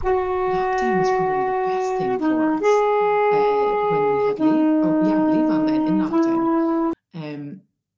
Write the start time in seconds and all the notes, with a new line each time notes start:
0.02 F#4
2.18 D#4
2.60 G#4
4.35 D#4
6.09 E4